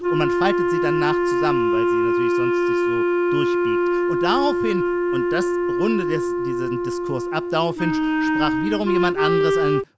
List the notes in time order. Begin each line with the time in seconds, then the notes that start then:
0.00 F4
7.76 D#4
8.83 F4
9.14 G4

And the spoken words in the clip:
Und man faltet sie danach zusammen, weil sie natürlich sonst sich so durchbiegt. Und daraufhin, und das rundet des, diesen Diskurs ab, daraufhin sprach wiederum jemand anderes, ein